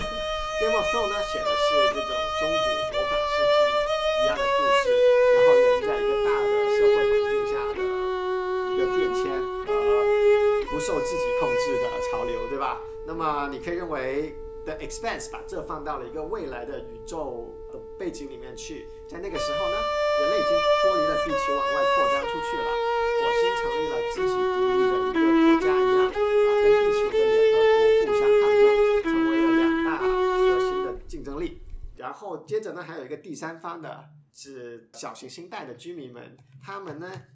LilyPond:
\new Staff \with { instrumentName = "violin" } { \time 4/4 \tempo 4 = 62 dis''4. d''8 dis''4 d''4 | dis''8 cis''8 b'4 gis'2 | fis'2 gis'4 b'4~ | b'4 a'2.~ |
a'1 | d''2 cis''4 ais'4~ | ais'4 fis'4 e'8 fis'8 gis'4 | a'4 gis'4 e'4 fis'4 | }